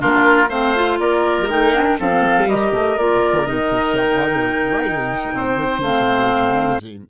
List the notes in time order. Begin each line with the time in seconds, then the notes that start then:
0.00 A#3 D4 F4 A#4
0.48 A3 C4 C5 F5
0.75 F4
0.99 A#3 A#4 D5
1.48 D#3 D#4 G5
1.73 D4
1.98 F3 C4 A4 F5
2.47 G3 G4 A#4 D#5
2.72 A3
2.97 A#3 F4 D5
3.45 D#3 D#4 D#5
3.96 G5
4.86 D#4
5.34 C4 C5
5.81 A3 C4 F5